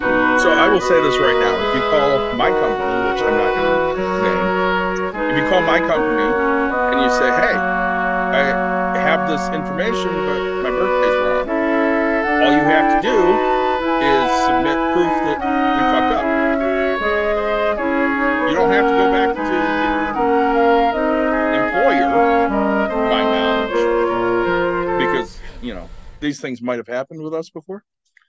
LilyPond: <<
  \new Staff \with { instrumentName = "flute" } { \time 4/4 \tempo 4 = 76 b'8 cis''8 dis''4 e''4 fis''4~ | fis''4 cis''4. b'4 cis''8~ | cis''8 dis''4 cis''2~ cis''8~ | cis''4. d''4 e''4 fis''8 |
g''8 a''4 gis''8 fis''8 gis''4 fis''8~ | fis''8 e''4 dis''4 cis''4 fis''8~ | fis''8 gis''4 fis''8 f''8 dis''4 f''8~ | f''8 dis''4. cis''4 c''4 | }
  \new Staff \with { instrumentName = "oboe" } { \time 4/4 fis'4 b'2~ b'8 ais'8 | b'4 ais'4. gis'4 fis'8~ | fis'1~ | fis'8 ais'4 b'4 a'4.~ |
a'8 b'2. dis''8~ | dis''8 gis'8 cis''4 c''8 gis'4 ais'8~ | ais'8 b'4 ais'4. gis'4 | cis''8 ais'8 c''4. ais'4 a'8 | }
  \new Staff \with { instrumentName = "clarinet" } { \time 4/4 dis'8 e'8 fis'4 gis'4 fis'4~ | fis'2~ fis'8 dis'8 e'8 dis'8 | cis'8 b4 ais2~ ais8~ | ais8 fis'2 e'4 d'8 |
e'8 fis'4 e'2 dis'8~ | dis'8 e'8 fis'8 gis'4 e'8 dis'8 cis'8~ | cis'8 dis'4 cis'4 dis'4 cis'8~ | cis'4 c'4 f'2 | }
  \new Staff \with { instrumentName = "bassoon" } { \time 4/4 b,4 b8 ais8 gis4 dis8 cis8 | dis8 e8 fis4. gis4 ais8~ | ais8 b4 fis2~ fis8~ | fis4. b4 cis'4 d'8~ |
d'8 dis'4 e'4. dis'8 cis'8 | c'8 cis'4 gis4 cis'8. b16 ais8~ | ais8 gis4 ais4 c'4 cis'8 | ais8 g8 a4 ais8 ais,8 f4 | }
>>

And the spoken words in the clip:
Mm-hmm. So I will say this right now. If you call my company, which I'm not going to name, if you call my company and you say, hey, I have this information, but my birthday's wrong, all you have to do is submit proof that we fucked up. You don't have to go back to your employer, my knowledge, because, you know, these things might have happened with us before.